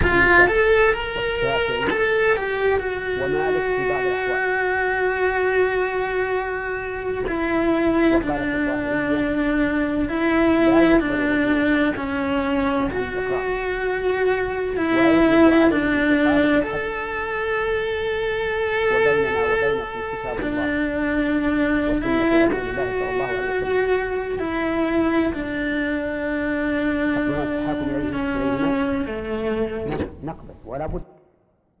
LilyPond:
\new Staff \with { instrumentName = "cello" } { \time 4/4 \tempo 4 = 64 f'8 a'8 ais'4 a'8 g'8 fis'4~ | fis'2.~ fis'8. e'16~ | e'8. d'2 e'4 d'16~ | d'8. cis'4 fis'2 e'16~ |
e'8. d'4 a'2~ a'16~ | a'4.~ a'16 d'4.~ d'16 e'8 | fis'2 e'4 d'4~ | d'2 cis'4 a4 | }